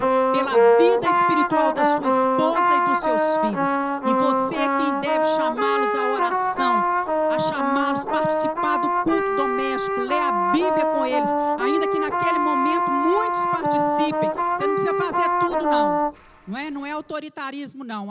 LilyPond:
\new Staff \with { instrumentName = "trombone" } { \time 4/4 \tempo 4 = 119 c'4 ais4 f'4 dis'8 d'8 | c'4 f'4 dis'4 cis'4 | c'4 cis'4 dis'4 gis'4~ | gis'16 f'16 fis'8 f'4 dis'4 cis'4 |
dis'4 f'4 g'2 | f'4 dis'4 d'4 g'4 | f'2. d'4 | dis'8 f'8 g'4 f'8. dis'16 d'4 | }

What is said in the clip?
pela vida espiritual da sua esposa e dos seus filhos. E você é quem deve chamá-los à oração, a chamá-los, participar do culto doméstico, ler a Bíblia com eles, ainda que naquele momento muitos participem. Você não precisa fazer tudo, não. Não é, não é autoritarismo, não.